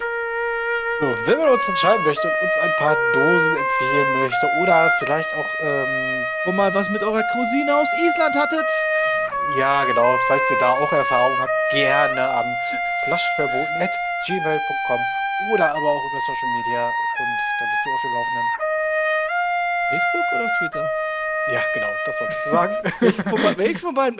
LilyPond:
\new Staff \with { instrumentName = "trumpet" } { \time 4/4 \tempo 4 = 84 ais'2 cis''4 dis''4 | ais'4 c''4 f''4 dis''4~ | dis''2 f''2 | dis''4 cis''4 c''4 cis''4 |
dis''4 f''2. | g''2 ais''2 | gis''4 ais''4 dis''4 f''4~ | f''4 dis''2. | }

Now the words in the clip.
So, wenn man uns entscheiden möchte und uns ein paar Dosen empfehlen möchte oder vielleicht auch ähm, schon mal was mit eurer Cousine aus Island hattet. Ja, genau. Falls ihr da auch Erfahrung habt, gerne an flaschenverboten.gmail.com oder aber auch über Social Media und da bist du auf dem Laufenden. Facebook oder Twitter? Ja, genau, das solltest du sagen. Welch von beiden?